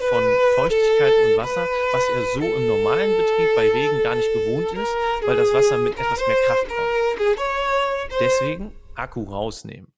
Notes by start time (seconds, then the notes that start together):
0.00 B4
0.69 A4
1.43 B4
2.40 A4
4.75 A#4
5.21 G#4
5.96 A#4
6.18 C5
6.69 A#4
7.18 G#4
7.37 C#5
8.10 C5